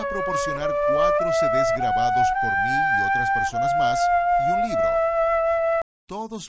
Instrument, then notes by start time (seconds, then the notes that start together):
flute
0.00 C#5
0.60 D5
1.19 E5
1.77 F#5
2.34 G5
3.52 F5
4.68 E5